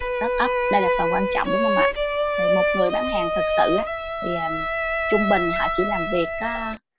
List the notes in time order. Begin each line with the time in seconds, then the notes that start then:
0.00 B4
1.45 C#5
1.95 D5
2.89 D#5
3.85 E5